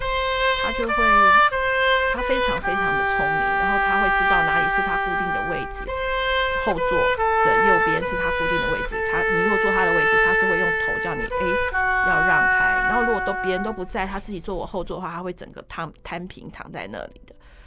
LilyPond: \new Staff \with { instrumentName = "oboe" } { \time 4/4 \tempo 4 = 138 c''2 d''4. c''8~ | c''4 b'4 g'2~ | g'1~ | g'4. c''2 b'8~ |
b'8 a'2 b'4.~ | b'8 a'2.~ a'8~ | a'2 b'4 fis'4~ | fis'1 | }